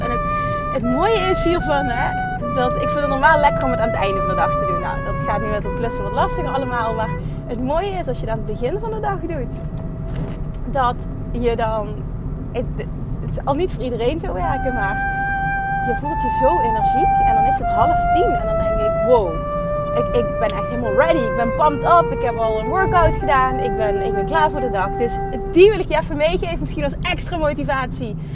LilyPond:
\new Staff \with { instrumentName = "flute" } { \time 4/4 \tempo 4 = 75 d''4 e''4 fis''4 d''4 | e''4 d''4 cis''4 b'4~ | b'4 e''2.~ | e''1~ |
e''2 g''2 | a''4 g''4 f''4 e''4 | d''2 c''4 ais'4 | a'4 g'2. | }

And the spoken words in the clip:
En het, het mooie is hiervan, hè, dat ik vind het normaal lekker om het aan het einde van de dag te doen. Nou, dat gaat nu met dat klussen wat lastiger allemaal. Maar het mooie is als je dat aan het begin van de dag doet, dat je dan het, het is al niet voor iedereen zo werken, maar je voelt je zo energiek. En dan is het half tien en dan denk ik, wow, ik, ik ben echt helemaal ready. Ik ben pumped up. Ik heb al een workout gedaan. Ik ben, ik ben klaar voor de dag. Dus die wil ik je even meegeven. Misschien als extra motivatie.